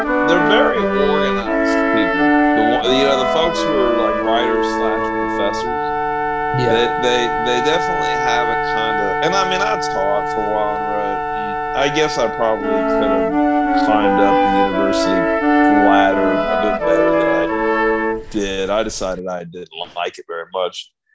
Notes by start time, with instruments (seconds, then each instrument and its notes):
0.00 bassoon B3, clarinet D4, oboe F#4, flute D5
0.37 bassoon A3
0.74 bassoon G3, clarinet G4, oboe B4
1.42 bassoon C#4, clarinet E4, oboe A4, flute E5
2.10 clarinet D4
2.16 bassoon D4, flute F#5
2.82 bassoon G#3, clarinet B3, oboe B4, flute E5
3.53 clarinet E4, flute D5
4.23 bassoon A3, oboe A4, flute C#5
4.96 bassoon A2
5.62 bassoon D3, clarinet D4, flute F#5
12.58 bassoon A3, clarinet C#4, flute E5
13.27 clarinet D4, bassoon D4, flute F#5
13.64 bassoon C#4
13.98 bassoon B3, oboe B4, flute G5
14.69 bassoon C#4, clarinet E4, flute E5
15.02 oboe A4
15.39 clarinet D4, bassoon D4, flute F#5
16.09 bassoon G#3, oboe B4, flute E5
16.44 clarinet B3
16.78 bassoon E3, clarinet E4, oboe A4, flute D5
17.11 oboe G#4
17.47 bassoon A3, oboe A4, flute C#5